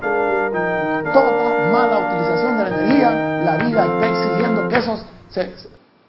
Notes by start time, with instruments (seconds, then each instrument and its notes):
0.00 tuba G#3, trombone D4, horn A#4, trumpet F5
0.27 tuba G3
0.52 tuba F3, trombone D#4, trumpet G5
0.77 tuba D#3
1.03 tuba A#3, trombone D4, trumpet F5
2.69 tuba D#3, trombone D#4, trumpet G5
3.71 tuba F3, trombone C4, horn A4, trumpet F5